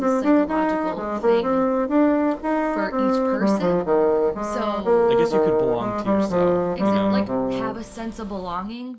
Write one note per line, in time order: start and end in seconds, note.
0.00 0.22 C4
0.22 0.47 D4
0.48 0.96 D#4
0.96 1.20 G#3
1.21 1.41 A#3
1.41 1.88 C4
1.88 2.37 D4
2.42 2.91 D#4
2.91 3.39 C4
3.39 3.59 G3
3.59 3.84 F3
3.84 4.33 D#3
4.34 4.83 G#3
4.84 5.29 A#3
5.29 5.77 D#3
5.79 6.04 G#3
6.04 6.29 G3
6.29 6.77 F3
6.78 7.25 G3
7.25 7.74 C3